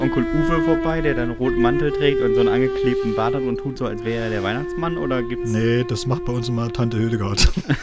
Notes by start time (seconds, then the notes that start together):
0.00 E4
1.42 F4
1.87 G4
3.75 F4